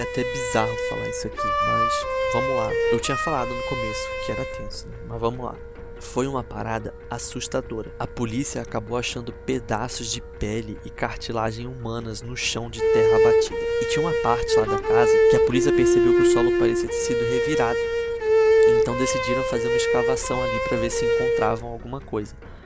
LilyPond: \new Staff \with { instrumentName = "viola" } { \time 4/4 \tempo 4 = 89 b'2 d''4 c''4 | ais'8 dis''8 c''2 ais'4~ | ais'1~ | ais'1~ |
ais'2. a'4 | ais'4. a'16 g'16 a'4 f'4~ | f'4 ais'2 a'4 | c''4 ais'4 c''4 ais'4 | }